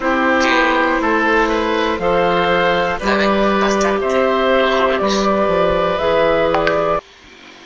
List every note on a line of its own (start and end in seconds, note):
0.00 0.48 C4
0.00 1.99 E4
0.00 1.01 G4
0.00 1.99 C5
0.48 0.98 B3
1.00 1.98 A3
1.00 1.48 A4
1.48 1.98 B4
1.98 2.98 F3
1.98 2.99 A4
1.98 2.99 C5
1.98 2.99 F5
2.99 4.01 G3
2.99 5.99 G4
2.99 3.99 B4
2.99 3.99 D5
4.00 5.00 C4
4.00 5.00 C5
4.00 4.98 E5
4.98 5.47 G3
4.98 6.99 B4
4.98 5.98 D5
5.47 5.97 F3
5.98 6.99 E3
5.98 6.99 G#4
5.98 6.48 E5
6.52 6.99 D5